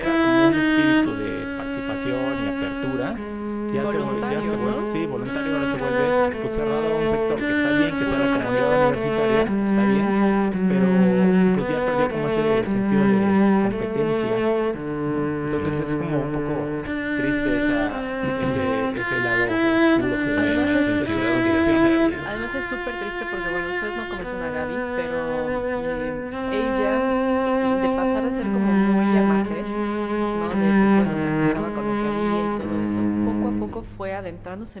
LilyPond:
\new Staff \with { instrumentName = "cello" } { \time 4/4 \tempo 4 = 57 e'8 dis'8 cis'2 gis4~ | gis4 cis'8 b8 a4 d'8 cis'8 | b8 a8 g4 fis4 b8 a8 | g4 a4 d2 |
d'4 c'4 f'8 e'8 d'4 | e'4 f'2 b4~ | b4 c'2 g4 | gis4 g8 dis8 gis4 gis,4 | }